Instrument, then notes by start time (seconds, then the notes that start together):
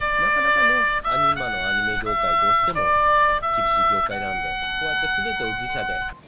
oboe
0.00 D5
1.03 E5
1.35 F#5
2.05 E5
2.74 D5
3.41 E5
4.09 F#5